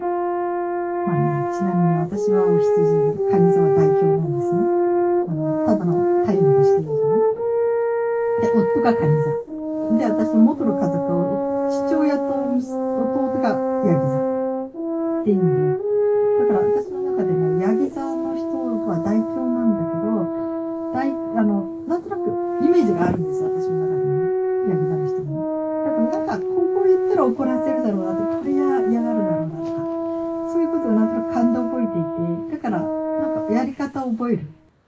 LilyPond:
\new Staff \with { instrumentName = "horn" } { \time 4/4 \tempo 4 = 57 f'2 gis'4 g'4 | f'4 dis'8 f'8 g'8 a'8 ais'4~ | ais'4 dis'4 cis'2 | c'2 e'8 fis'8 gis'4 |
fis'4 e'2.~ | e'4 f'4 fis'2 | dis'4 fis'4 dis'8 e'8 fis'8 dis'8 | e'2. dis'4 | }